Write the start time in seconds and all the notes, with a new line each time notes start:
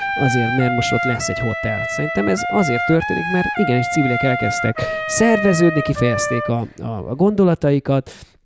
0.00 G5
0.59 F5
1.19 E5
2.37 F5
2.99 G#5
3.54 F5
4.75 D#5
5.95 D5